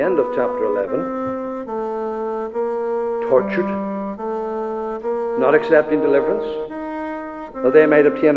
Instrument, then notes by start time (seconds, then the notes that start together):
bassoon
0.00 B3
0.85 C4
1.66 A3
2.52 A#3
3.37 G3
4.16 A3
5.02 A#3
5.84 D#3
6.68 D#4
7.53 C4